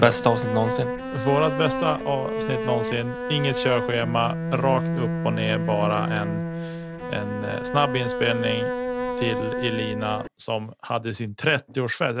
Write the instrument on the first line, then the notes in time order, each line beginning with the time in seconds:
cello
0.00 B3
0.99 C4
1.99 A3
2.96 B3
4.01 E3
6.99 B3